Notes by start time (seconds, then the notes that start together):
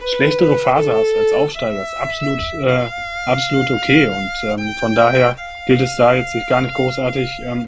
0.00 B4
0.74 A4
1.54 E5
2.67 F5
4.57 G5
5.37 F5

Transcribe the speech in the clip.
schlechtere Phase hast als Aufsteiger, ist absolut, äh, absolut okay. Und von daher gilt es da jetzt sich gar nicht großartig ähm,